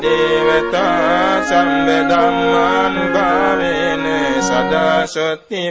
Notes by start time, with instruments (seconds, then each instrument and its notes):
0.00 bassoon A#3, clarinet F4, oboe A#4, flute C#5
0.72 bassoon C4, clarinet D#4, oboe G#4, flute D#5
1.45 clarinet C#4, bassoon C#4, flute F5
2.16 bassoon A#3, oboe A#4
2.54 flute F#5
2.91 bassoon F3, oboe G#4, flute G#5
3.27 bassoon D#3, oboe F#4
3.66 bassoon C#3, oboe G#4
3.98 oboe A#4
4.34 bassoon F#3, flute F#5
4.71 flute F5